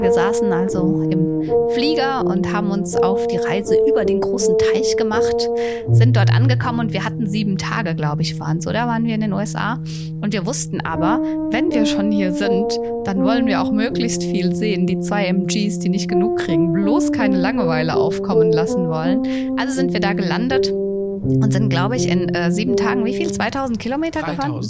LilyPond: \new Staff \with { instrumentName = "tuba" } { \time 4/4 \tempo 4 = 82 ais4 dis4 ais4 f4 | ais4 a8 g8 a4 ais4 | ais,4 dis2.~ | dis2. dis'4 |
d'4 ais4 c'4 f4~ | f2 f'8 e'8 d'8 c'8 | b8 g8 a8 b8 c'4 f4 | g4 c4 f4 g4 | }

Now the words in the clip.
Wir saßen also im Flieger und haben uns auf die Reise über den großen Teich gemacht, sind dort angekommen und wir hatten sieben Tage, glaube ich, waren es, oder waren wir in den USA? Und wir wussten aber, wenn wir schon hier sind, dann wollen wir auch möglichst viel sehen. Die zwei MGs, die nicht genug kriegen, bloß keine Langeweile aufkommen lassen wollen. Also sind wir da gelandet und sind, glaube ich, in äh, sieben Tagen wie viel? 2000 Kilometer 3000.